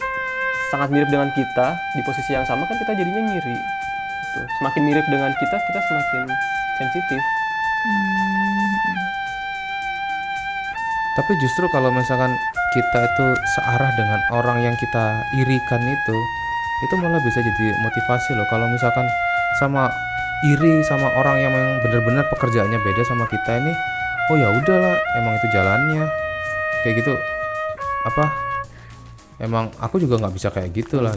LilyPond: \new Staff \with { instrumentName = "trumpet" } { \time 4/4 \tempo 4 = 67 c''4 g''2.~ | g''4 a''8 g''8 f''4 g''4 | a''2 g''2 | a''2 f''4 g''4 |
gis''2 ais''4 gis''4 | fis''4 f''4 fis''4 dis''4~ | dis''4 cis''4 fis''4 f''8 dis''8 | f''4 dis''2 cis''4 | }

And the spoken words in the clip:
sangat mirip dengan kita di posisi yang sama kan kita jadinya ngiri. Itu. Semakin mirip dengan kita, kita semakin sensitif. Hmm, Tapi justru kalau misalkan kita itu searah dengan orang yang kita irikan itu, itu malah bisa jadi motivasi loh. Kalau misalkan sama iri sama orang yang memang benar-benar pekerjaannya beda sama kita ini, oh ya udahlah, emang itu jalannya. Kayak gitu. Apa? Emang aku juga nggak bisa kayak gitu lah.